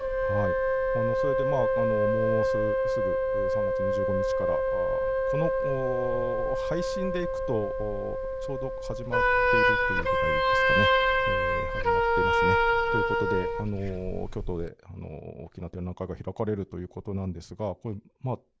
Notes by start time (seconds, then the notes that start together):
0.00 C5
9.12 B4
10.05 C5
11.84 A#4